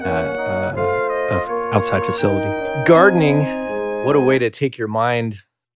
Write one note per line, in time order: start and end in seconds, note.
0.00 0.73 A#3
0.00 0.37 C#4
0.00 0.72 C#5
0.00 0.73 F#5
0.37 0.73 D#4
0.72 1.47 A3
0.72 2.20 F4
0.72 1.46 C5
0.72 1.09 F5
1.09 1.45 D#5
1.47 2.20 A#3
1.47 2.94 A#4
1.47 2.17 C#5
2.17 2.57 D#4
2.17 4.39 D#4
2.17 2.90 G5
2.57 2.94 C#4
2.93 3.68 C4
2.93 4.39 C5
2.93 4.39 G#5
3.68 4.39 G#3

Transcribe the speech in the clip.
at uh, a outside facility. Gardening, what a way to take your mind